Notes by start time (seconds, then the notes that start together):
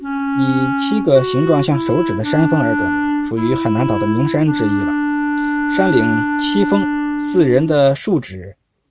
0.00 C#4
1.11 F#4
1.68 E4
2.22 D4
3.33 E4
4.44 D4